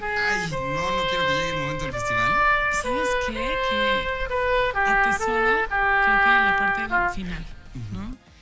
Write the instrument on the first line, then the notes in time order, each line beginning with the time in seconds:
oboe
0.00 G#4
0.51 C5
1.92 D5
2.83 B4
3.34 C5
4.29 B4
4.74 G4
5.19 A4
5.70 G4
6.89 F4